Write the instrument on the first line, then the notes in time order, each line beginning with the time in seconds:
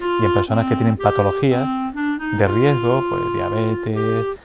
clarinet
0.00 F4
0.47 C4
0.97 G4
1.47 C4
1.93 D4
2.18 D#4
2.44 F4
3.93 G4